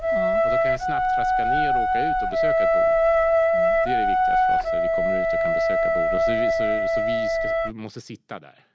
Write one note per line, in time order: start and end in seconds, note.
0.00 0.77 E5
0.78 2.31 F#5
2.31 3.85 E5
3.85 4.62 F#5
4.63 7.70 E5